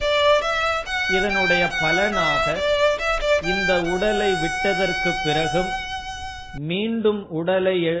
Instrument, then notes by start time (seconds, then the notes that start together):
violin
0.00 D5
0.41 E5
0.86 F#5
1.28 G5
1.70 F#5
2.12 E5
2.55 D5
2.98 E5
3.21 D5
3.43 G5
3.84 F#5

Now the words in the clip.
இதனுடைய பலனாக இந்த உடலை விட்டதற்கு பிறகும் மீண்டும் உடலை